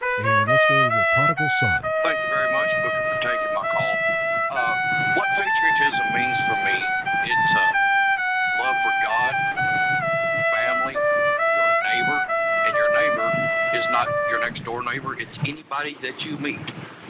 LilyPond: \new Staff \with { instrumentName = "trumpet" } { \time 4/4 \tempo 4 = 132 b'8 cis''8 dis''4 e''4 fis''4 | dis''1 | e''2 fis''4. g''8 | a''4 g''2 fis''8 g''8 |
a''4 g''4 fis''4 g''4 | a''8 g''8 fis''4 e''2 | d''4 e''4 fis''4 e''4 | d''4 e''2 d''4 | }